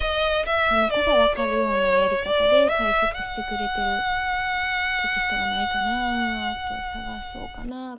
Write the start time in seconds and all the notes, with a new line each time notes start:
0.00 D#5
0.46 E5
0.90 D5
1.36 C#5
2.25 D5
2.69 E5
3.14 F#5